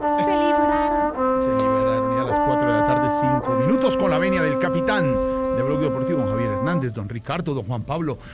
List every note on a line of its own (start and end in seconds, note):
0.00 1.13 D4
1.14 2.27 C4
2.29 3.42 D4
3.44 6.84 C4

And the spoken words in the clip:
ay. Se libraron. Se liberaron ya a las 4 de la tarde, 5 minutos, con la venia del capitán de Blog Deportivo, don Javier Hernández, don Ricardo, don Juan Pablo,